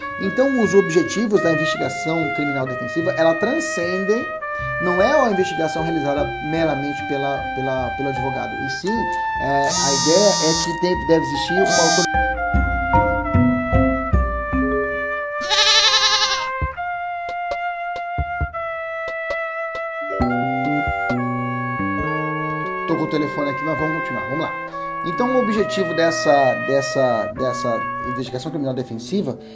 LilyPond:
\new Staff \with { instrumentName = "trumpet" } { \time 4/4 \tempo 4 = 68 cis''4. dis''8 f''4 dis''4~ | dis''4 d''4 g''2~ | g''2 a''4 ais''4~ | ais''4 g''4 f''4 e''4 |
d''2 c''4 f''4~ | f''4 e''2 f''4 | cis''2 c''2 | cis''4 dis''2 cis''4 | }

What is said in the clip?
Então, os objetivos da investigação criminal defensiva, ela transcendem não é a investigação realizada meramente pela, pela, pelo advogado, e sim é, a ideia é que tem, deve existir uma autoridade. Com o telefone aqui, mas vamos continuar. Vamos lá. Então, o objetivo dessa, dessa, dessa investigação criminal defensiva,